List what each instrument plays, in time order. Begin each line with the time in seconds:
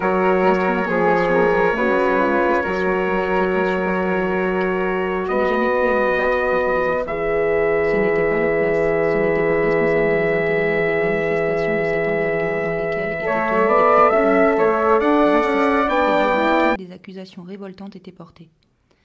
0.00 bassoon F#3, horn F#4, flute A#4, trumpet C#5
0.85 bassoon F3, horn G#4, flute G#4
1.33 flute A#4
1.74 bassoon C#3, horn F#4, flute B4
2.19 horn F4
2.62 bassoon F#3, horn F#4, flute A#4
5.27 bassoon B3, flute B4, trumpet D#5
7.06 bassoon E3, horn G#4, trumpet E5
13.21 horn A4, flute C#5
13.27 bassoon A3
13.66 bassoon B3, flute D5
14.10 bassoon C#4, flute E5
14.58 bassoon A3, flute C#5
14.99 bassoon D4, flute D5, trumpet F#5
15.42 bassoon C#4
15.87 bassoon B3, horn D4, trumpet G5
16.32 horn E4